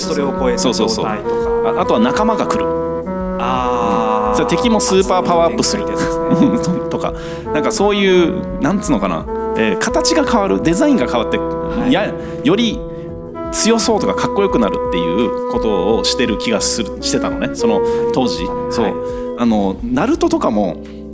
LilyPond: \new Staff \with { instrumentName = "bassoon" } { \time 4/4 \tempo 4 = 99 fis4.~ fis16 gis16 ais4 b4 | e4 fis4 b2~ | b16 b,4 e2~ e8.~ | e16 a8 gis8 fis4 gis4 a8.~ |
a16 b4 e2~ e8.~ | e2 e'4 b4~ | b1 | cis'4 ais4 b2 | }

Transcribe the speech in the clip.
それを超えた状そうそうそう。態とかああとは仲間が来る。あー。それ敵もスーパーパワーアップする。ね。と とか。なんかそういうなんつうのかな、えー形が変わるデザインが変わって、はい。やより強そうとかかっこよくなるっていうことをしてる気がするしてたのね。その当時、そう、はい。あのナルトとかも